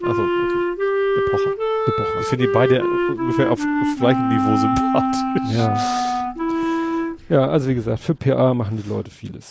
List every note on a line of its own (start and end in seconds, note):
0.00 0.76 F4
0.76 1.56 G4
1.56 2.36 A4
2.38 2.77 G4
2.77 3.15 F4
3.15 3.55 E4
3.56 3.95 D4
3.95 5.55 C4
5.55 6.35 B3
6.35 7.15 E4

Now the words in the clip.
Ach so, okay. Der Pocher. Der Pocher. Ich finde die beide ungefähr auf, auf gleichem Niveau sympathisch. Ja. Ja, also wie gesagt, für PA machen die Leute vieles.